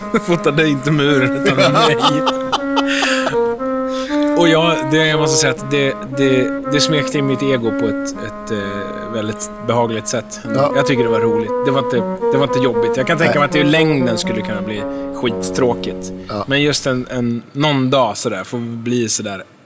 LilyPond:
\new Staff \with { instrumentName = "bassoon" } { \time 4/4 \tempo 4 = 118 gis2 cis'4 c'8 ais8 | c'4 cis'4 c'8 ais8 c'4 | d'4 dis'4 dis4 gis4 | cis'4 c'4 gis4 cis'4 |
gis1~ | gis8 cis'8 b8 ais4 b4 fis8 | ais8 b8 ais8 gis8 fis8 f8 dis8 f8 | fis4 cis4 fis,2 | }